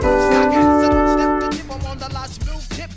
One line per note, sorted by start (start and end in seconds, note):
0.00 0.27 B3
0.00 1.55 D4
0.00 0.51 G4
0.00 0.53 B4
0.27 0.53 C4
0.53 1.55 D4
0.53 1.57 F#4
0.53 1.57 A4